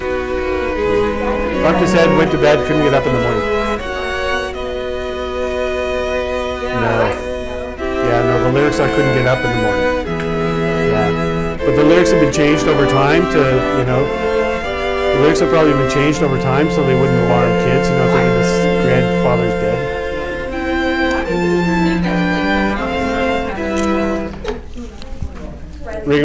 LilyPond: <<
  \new Staff \with { instrumentName = "violin" } { \time 4/4 \tempo 4 = 79 b'2 cis''4 dis''4 | e''4 fis''4 dis''2~ | dis''2~ dis''16 e''4 fis''8.~ | fis''4~ fis''16 e''2 c''8.~ |
c''16 d''4 e''4 f''4.~ f''16~ | f''16 e''4 f''2~ f''8.~ | f''2. g''4 | a''4 g''4 f''4 e''4 | }
  \new Staff \with { instrumentName = "violin" } { \time 4/4 fis'4 gis'8 b'4 ais'8 b'4~ | b'4 cis''4 b'2~ | b'2~ b'16 g'4 c''8.~ | c''16 b'4 gis'2 a'8.~ |
a'16 g'2 c''4 d''8.~ | d''16 c''2.~ c''8.~ | c''1~ | c''4 b'4 c''4 b'4 | }
  \new Staff \with { instrumentName = "viola" } { \time 4/4 dis'2 fis'2 | gis'4 fis'2.~ | fis'2~ fis'16 e'4.~ e'16~ | e'16 dis'4 b2 e'8.~ |
e'16 d'4 c'8 d'8 a'4 g'8.~ | g'4~ g'16 a'2~ a'8.~ | a'2. e'4 | f'8 e'8 d'4 c'4 e'4 | }
  \new Staff \with { instrumentName = "cello" } { \time 4/4 b8 ais8 gis4 fis4 b4 | ais8 gis8 ais4 b2~ | b2~ b16 c'8 b8 a8.~ | a16 b4 e2 a8.~ |
a16 b4 c'8 b8 a4 b8.~ | b16 c'4 f2~ f8.~ | f2 f'4 c'4 | f4. g8 a4 g4 | }
>>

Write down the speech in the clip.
was it- bumped his head, went to bed, couldn't get up in the morning. Island has, he went to bed and couldn't get up till morning. Yeah, No. I s- no. Yeah, no, the lyrics are couldn't get up in the morning. Yeah, but the lyrics have been changed over time to, you know, the lyrics have probably been changed over time so they wouldn't alarm kids, you know, thinking this grandfather's dead. Why did we used to sing that? It's like the round the circle kind of song. Ring